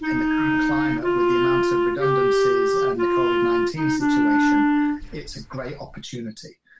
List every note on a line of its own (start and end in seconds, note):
0.00 1.00 D#4
1.01 1.98 F4
1.98 2.96 G4
2.96 3.71 F4
3.74 3.99 D#4
3.99 4.99 D4